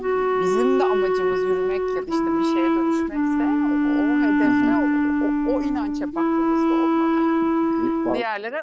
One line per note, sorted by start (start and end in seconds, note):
0.00 2.03 F#4
2.07 3.09 E4
3.10 6.13 D4
6.13 8.16 E4